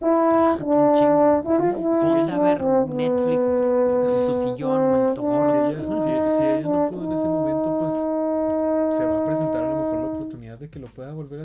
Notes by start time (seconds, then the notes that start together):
0.01 E4
0.60 D4
1.44 E4
1.59 F4
1.75 E4
2.30 D4
2.58 C4
2.86 B3
4.59 C4
5.16 D4
5.77 D#4
6.63 D4
6.95 D#4